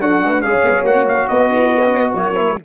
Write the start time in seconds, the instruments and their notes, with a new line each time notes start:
0.00 tuba D4, trombone F#4, horn A4, trumpet F#5
0.24 horn B4
0.42 tuba C#4, trombone G#4, horn C#5, trumpet F5
0.65 tuba B3
0.82 tuba A#3, trombone F#4, trumpet F#5
1.08 trumpet F5
1.28 tuba B3, horn B4, trumpet D#5
2.14 tuba F#3, horn A#4, trumpet C#5
2.34 trombone E4